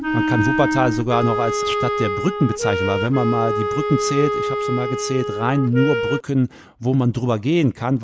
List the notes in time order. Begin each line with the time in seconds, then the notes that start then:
0.00 D#4
1.07 G#4
2.58 A#4
3.11 G#4
5.72 A#4